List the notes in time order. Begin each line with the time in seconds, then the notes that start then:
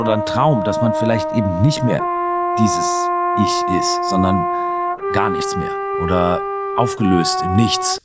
0.00 D#4
1.98 F4
4.98 G4
6.99 F#4